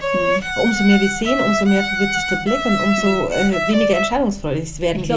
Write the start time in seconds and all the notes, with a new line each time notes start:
0.00 C#5
0.41 F#5
1.25 E5
1.65 F#5
2.46 E5
3.31 F#5
3.52 E5
3.73 D5
3.93 E5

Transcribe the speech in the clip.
Hm. Umso mehr wir sehen, umso mehr verwirrt sich der Blick und umso hm. äh, weniger entscheidungsfreudig werden ich wir.